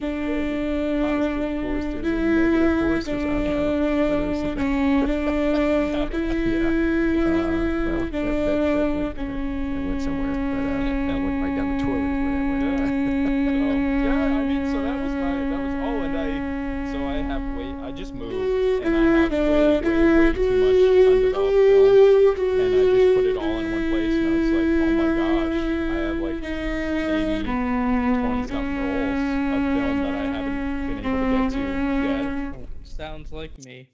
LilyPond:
\new Staff \with { instrumentName = "viola" } { \time 4/4 \tempo 4 = 59 d'2 e'4 d'4~ | d'8 cis'8 d'4 e'2 | d'4 cis'2.~ | cis'1~ |
cis'2 fis'8 e'8 d'8 e'8 | fis'4 g'4 fis'4 e'4~ | e'2 dis'4 b4 | cis'2~ cis'8 c'8 cis'4 | }